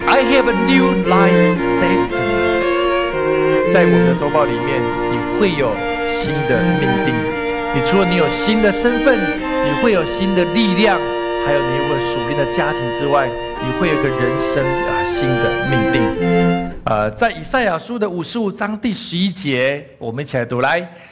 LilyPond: <<
  \new Staff \with { instrumentName = "violin" } { \time 4/4 \tempo 4 = 115 ais'2 c''4 ais'4 | f''4 cis''4 c''4. ais'8~ | ais'2. f''4 | g''2 f''2~ |
f''4 g''4 a''4 ais''4~ | ais''1~ | ais''1 | a''4 g''2 f''4 | }
  \new Staff \with { instrumentName = "violin" } { \time 4/4 f'4 ais'4 a'4 f'4 | c''4. ais'4. a'4 | f'2. ais'4~ | ais'1~ |
ais'2 c''4 d''4~ | d''1~ | d''2 dis''8 cis''8 c''4~ | c''4 d''4 c''8 ais'8 a'4 | }
  \new Staff \with { instrumentName = "viola" } { \time 4/4 cis'2 f'8 dis'8 cis'4 | f'2 fis'4 f'8. dis'16 | d'1 | dis'2 d'2~ |
d'4 dis'2 f'4~ | f'1~ | f'2 g'2 | f'2 e'4 c'4 | }
  \new Staff \with { instrumentName = "cello" } { \time 4/4 ais4 fis4 f4 ais,4 | a4 ais4 dis4 f4 | ais,2. ais4 | dis8 f8 g8 dis8 ais2~ |
ais4 dis'8 d'8 c'4 ais4~ | ais1~ | ais2 dis'4 e'4 | f'4 ais4 c'4 f4 | }
>>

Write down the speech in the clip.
I have a new life. Destiny，在我们的周报里面，你会有新的命定。你除了你有新的身份，你会有新的力量，还有你有个属灵的家庭之外，你会有个人生啊新的命定。呃，在以赛亚书的五十五章第十一节，我们一起来读来：